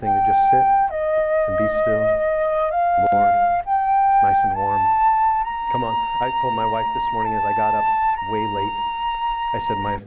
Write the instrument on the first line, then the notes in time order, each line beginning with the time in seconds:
flute
0.00 G5
0.90 D#5
2.70 F5
3.65 G5
4.53 A5
5.43 A#5
7.24 A5
8.16 A#5